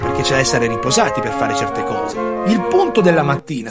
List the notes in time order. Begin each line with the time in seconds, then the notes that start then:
0.00 C#4 F4 G#4 C#5
0.20 C4
0.42 A#3 A#4
0.64 C#5
0.85 G#3 G#4 D#5
1.04 C5
1.27 C#4 C#5 F5
1.68 A#3 C#4 F#5
1.92 D#4
2.12 A3 F4 C5 F5
2.33 D#5
2.54 A#3 A#4 C#5
2.98 F3 G#4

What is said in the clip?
perché c'è da essere riposati per fare certe cose. Il punto della mattina,